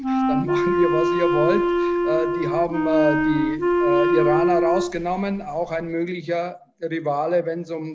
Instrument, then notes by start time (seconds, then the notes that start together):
clarinet
0.00 C4
0.44 F4
2.69 D#4
3.58 F4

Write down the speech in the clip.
dann machen wir, was ihr wollt. Äh, die haben äh, die äh, Iraner rausgenommen, auch ein möglicher Rivale, wenn es um